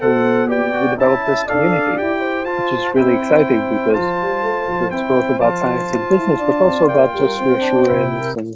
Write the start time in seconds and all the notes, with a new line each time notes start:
0.00 A3 A4 C5 F#5
0.46 B3 G4 D5 G5
0.72 F#4
0.96 C#4 E4 E5 A5
1.46 D4 A4 D5 F5
1.95 E4 G4 G5
2.19 C5
2.44 F4 A5
2.95 C4 E4 G5
3.93 F3 F4 A5
4.21 G3
4.42 A3
4.68 F3
4.90 C4 E4 G5
5.39 F3 F4 A5
5.93 F4
6.15 E4
6.37 D4 D5
6.65 C4
6.88 A#3 G5
7.13 G3 A#4
7.37 C4 C5
7.59 D4
7.87 C3 E4
8.12 A#4